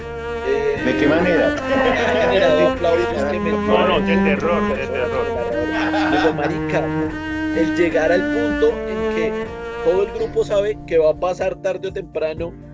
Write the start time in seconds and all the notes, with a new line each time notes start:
0.00 A#3
0.78 D#4
1.22 D4
1.58 C4
1.98 B3
2.39 C4
2.77 A#3
3.15 G#3
3.95 G3
4.39 G#3
4.75 A#3
5.52 D#4
6.31 D#3
7.11 D#4
7.92 D4
8.69 A3
9.46 A#3